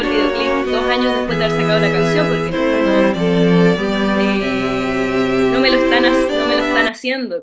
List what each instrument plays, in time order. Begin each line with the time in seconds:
0.00 cello A#3, viola D4, violin F#4 C#5
0.34 viola C#4
0.64 cello B3, viola B3, violin D#5
1.28 cello E3, violin G#4 E5
2.51 cello A3, viola C4, violin E4 C5
2.84 cello G3
3.14 cello F3, violin A4 D5
3.76 cello G3, viola B3, violin G4
4.40 cello C3, viola C4, violin E5
5.66 cello C4, viola E4, violin C5
6.28 cello B3, viola D4, violin D5
6.59 violin E5